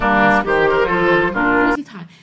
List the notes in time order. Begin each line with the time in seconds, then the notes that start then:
0.00 G3 A#3 D4 A#4
0.44 D#3 G4 C5
0.69 A#4
0.87 F3 F4 A4
1.32 A#2 D4 F4 A#4